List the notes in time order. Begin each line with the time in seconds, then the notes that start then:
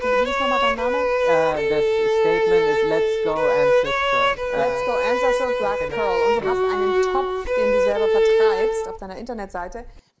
0.00 B4
0.25 C#5
0.77 B4
1.56 A4
3.36 B4
3.84 C#5
4.36 B4
5.91 A#4
6.42 F#4
7.47 B4
7.94 A4